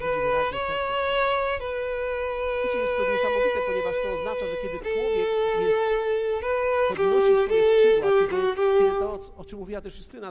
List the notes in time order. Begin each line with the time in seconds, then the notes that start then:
0.00 B4
0.52 C#5
1.59 B4
4.83 A4
6.41 B4
6.96 G4
7.49 A4
8.02 G4
8.31 F#4
8.56 G4